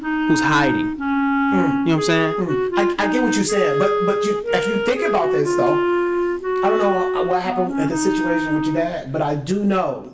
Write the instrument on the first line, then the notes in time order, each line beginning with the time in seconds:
clarinet
0.00 D#4
0.96 C#4
1.94 G#4
2.45 F#4
2.70 F4
2.97 D#4
3.45 G#4
4.43 A#4
4.94 G#4
5.19 F#4
5.43 F4
6.40 F#4
7.44 B3
7.68 C#4
7.89 D#4